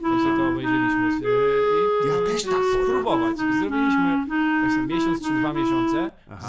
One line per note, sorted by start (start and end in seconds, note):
0.00 0.60 E4
0.60 1.21 D#4
1.21 2.43 G#4
2.43 3.04 F#4
3.07 3.35 E4
3.35 3.65 D#4
3.67 4.27 C#4
4.27 4.87 D#4
4.87 5.18 E4
5.20 5.50 D#4
5.51 6.09 E4